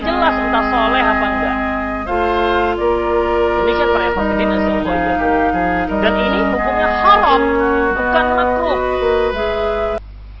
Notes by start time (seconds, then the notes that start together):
0.00 G#3 C4 G#4 D#5
2.05 A3 F4 C5 F5
2.76 A#3 A#4 D5
4.15 G3 D#4 D#5
4.83 F3 G#4 F5
5.18 D#3 G4
5.52 F3 G#4
5.87 G3 A#4 D#5
6.25 C#4
6.55 G#3 B3 G#4
7.23 A#3 C#4 C#5
7.58 F#4
7.91 B3 D#5
8.65 F#4 B4
8.99 A#3
9.31 G#3 G#4 E5